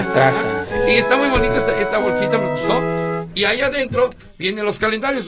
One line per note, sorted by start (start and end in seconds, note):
0.00 0.67 F#3
0.00 0.67 C#4
0.00 0.67 A4
0.00 0.65 F#5
0.67 1.32 G#3
0.67 0.99 B3
0.67 1.30 B4
0.67 1.33 G#5
0.99 1.95 E4
1.30 1.97 A3
1.30 1.94 C#5
1.30 2.28 F#5
1.96 2.59 B3
1.96 2.61 D#4
1.96 3.27 B4
2.28 3.25 E5
2.59 3.24 E3
2.59 3.27 G#4